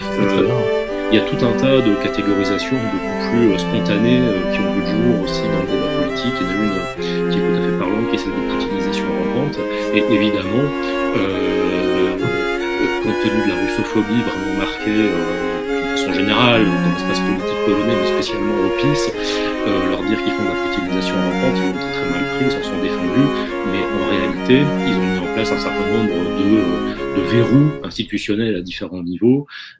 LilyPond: <<
  \new Staff \with { instrumentName = "violin" } { \time 4/4 \tempo 4 = 69 d''2 e''2 | d''2 c''8 d''8 e''4 | gis'4 ais'2 c''4 | cis''4 dis''4 f''8 fis''8 gis''4 |
fis''2 f''8 fis''8 gis''4 | dis''4 cis''4 dis''4 f''4 | dis''8 f''16 fis''16 f''4 dis''4 cis''4 | dis''8 f''16 fis''16 f''4 dis''4 cis''4 | }
  \new Staff \with { instrumentName = "violin" } { \time 4/4 b'8 a'8 g'2 a'4~ | a'4 g'2. | f'2 dis'2 | f'4 dis'4 gis'8 ais'8 b'8 ais'8~ |
ais'4 gis'2 cis''4 | c''4 ais'4 gis'8 fis'8 f'4 | ais'4 gis'4. fis'8 f'4 | ais'4 gis'4. fis'8 f'4 | }
  \new Staff \with { instrumentName = "viola" } { \time 4/4 g'4 d'8 b8 c'2~ | c'4 b4 c'2~ | c'4 cis'8 c'8 ais4 gis4 | cis'4 gis'8 fis'8 f'2 |
ais8 dis'4. cis'2 | gis'8 fis'8 f'4 dis'4 cis'4~ | cis'2 c'4 cis'4~ | cis'2 c'4 gis4 | }
  \new Staff \with { instrumentName = "cello" } { \time 4/4 g8 a8 b8 g8 c'8 b8 a8 g8 | f4 g8 f8 e8 d8 c4 | f4 ais8 gis8 g4 gis4 | ais4 c'4 cis'4 d'4 |
dis'4 c'4 cis'4 f8 fis8 | gis4 ais4 c'4 cis'4 | fis4 cis4 gis4 ais8 gis8 | fis4 gis4 gis,4 cis4 | }
>>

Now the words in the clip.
Très bien il y a tout un tas de catégorisations beaucoup plus euh, spontanées euh, qui ont vu le jour aussi dans le débat politique. Il y en a une euh, qui est tout à fait parlante, qui est celle de poutinisation rampante. Et évidemment, euh, compte tenu de la russophobie vraiment marquée d'une façon générale dans l'espace politique polonais, mais spécialement au PIS, leur dire qu'ils font de la poutinisation rampante, ils l'ont très très mal pris, ils s'en sont défendus. Mais en réalité, ils ont mis en place un certain nombre de verrous institutionnels à différents niveaux